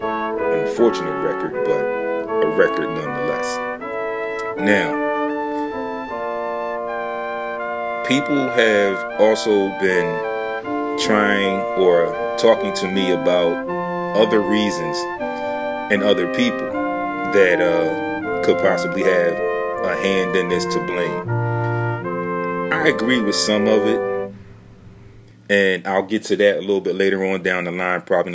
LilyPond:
<<
  \new Staff \with { instrumentName = "trumpet" } { \time 4/4 \tempo 4 = 79 cis''8 b'8 a'4 b'4 cis''4 | d''4 e''4 fis''8 d''8 a''4~ | a''4 g''4 f''2 | g''4 a''8 g''8 f''2 |
g''2 a''2 | g''4 dis''4 f''4 g''4 | f''4 dis''4 d''4 c''4 | ais'4 c''4 d''2 | }
  \new Staff \with { instrumentName = "horn" } { \time 4/4 e'4 fis'4. e'4. | b'4 a'2. | d''1~ | d''4 cis''4 a'4 d''4~ |
d''4 c''2. | d''4 c''4. ais'4. | c''2~ c''8 ais'4 a'8 | f'4 a'2 g'4 | }
  \new Staff \with { instrumentName = "trombone" } { \time 4/4 a8 b8 cis'4 b4 a8 cis'8 | fis'4 e'4 d'4. e'8 | f'1 | e'8 d'8 e'4 f'2~ |
f'4 e'4 f'2 | d'4 g'4 f'4 dis'8 d'8 | c'4 f'2~ f'8 dis'8 | d'4 c'2 b4 | }
  \new Staff \with { instrumentName = "tuba" } { \time 4/4 a8 gis8 fis4 gis4 a4 | b4 cis'4 d'4. c'8 | ais1~ | ais4 a4 d'8 c'8 ais8 a8 |
ais8 g8 c'4 f4 f'4 | b4 c'4 d'4 dis'4 | a8 f8 g8 a8 ais4 f4 | ais,4 f4 fis4 g4 | }
>>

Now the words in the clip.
An unfortunate record, but a record nonetheless. Now, people have also been trying or talking to me about other reasons and other people that uh, could possibly have a hand in this to blame. I agree with some of it, and I'll get to that a little bit later on down the line, probably in